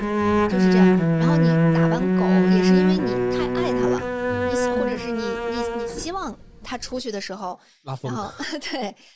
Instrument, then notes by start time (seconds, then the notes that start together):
cello
0.00 G#3
0.50 F#3
0.98 E3
1.98 F#3
2.98 B2
3.99 B3
4.96 A#3